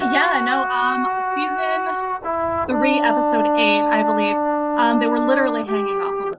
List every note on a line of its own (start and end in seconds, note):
0.00 2.21 F#4
2.23 2.68 E4
2.68 5.67 D4
5.67 6.33 G4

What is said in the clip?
yeah, no, um season 3 episode 8, I believe. Um they were literally hanging off of a